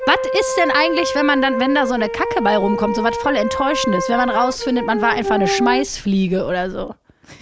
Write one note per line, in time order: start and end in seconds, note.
0.00 1.95 C5
1.95 3.24 A#4
3.24 4.54 C5
4.59 4.89 A#4
4.89 5.21 G#4
5.22 5.88 G4